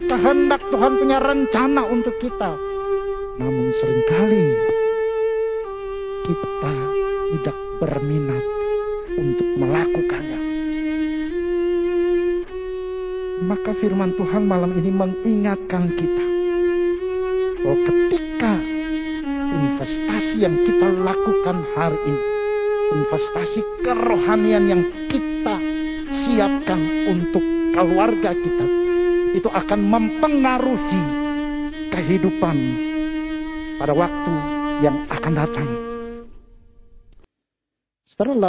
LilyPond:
\new Staff \with { instrumentName = "viola" } { \time 4/4 \tempo 4 = 53 f'8 g'8 a'4 g'4 a'4~ | a'4 g'2 gis'4 | f'4 dis'4 f'4 fis'4~ | fis'2 f'4 fis'8 f'8 |
dis'4 cis'8 dis'8 f'8 g'8 gis'4~ | gis'4 f'4 dis'4 cis'8 dis'8 | e'4 f'4 dis'4 d'4 | dis'2 d'4 ais4 | }